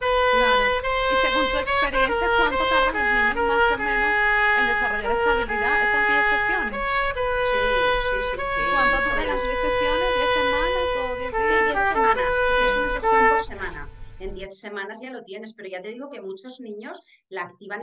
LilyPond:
\new Staff \with { instrumentName = "oboe" } { \time 4/4 \tempo 4 = 143 b'2 c''2 | cis''8 c''8 ais'4 c''4 gis'4 | ais'4 gis'2. | ais'4 gis'2. |
cis''4 b'2. | cis''2 b'2~ | b'2. a'4 | g'8 a'8 b'2 a'4 | }